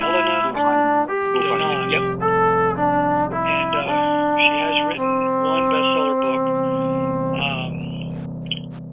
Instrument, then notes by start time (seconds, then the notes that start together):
trombone
0.00 E4
0.55 D4
1.08 G4
2.20 A4
2.75 D4
3.31 E4
3.87 D4
4.95 C4